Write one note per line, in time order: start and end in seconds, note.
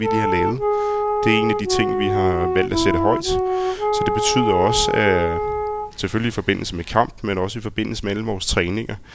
0.00 0.54 A4
0.56 1.62 G#4
1.62 2.67 F#4
2.67 3.21 E4
3.21 3.75 F#4
3.75 5.90 G#4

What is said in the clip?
vi lige har lavet. Det er en af de ting, vi har valgt at sætte højt. Så det betyder også, at selvfølgelig i forbindelse med kamp, men også i forbindelse med alle vores træninger.